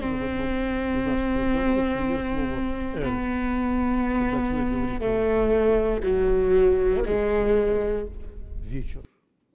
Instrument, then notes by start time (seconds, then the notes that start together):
viola
0.00 C4
3.02 B3
5.00 A3
6.02 F#3
7.05 G#3